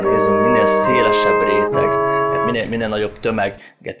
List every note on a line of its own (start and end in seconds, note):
0.00 0.85 G3
0.00 1.71 D#4
0.00 0.87 A#4
0.00 0.84 C#5
0.84 1.72 G#3
0.84 2.58 G#4
0.84 1.69 C5
1.71 2.56 C#3
1.71 2.56 E4
1.71 2.57 C#5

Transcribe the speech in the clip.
nézünk, minél szélesebb réteg, minél, minél nagyobb tömeget